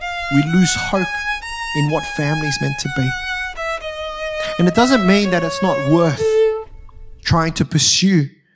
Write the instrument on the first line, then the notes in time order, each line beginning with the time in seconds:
violin
0.00 F5
0.46 F#5
0.94 G#5
1.41 A#5
1.89 G#5
2.84 F#5
3.56 E5
3.81 D#5
4.74 E5
5.23 C#5
6.16 A4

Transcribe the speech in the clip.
we lose hope in what family is meant to be. And it doesn't mean that it's not worth trying to pursue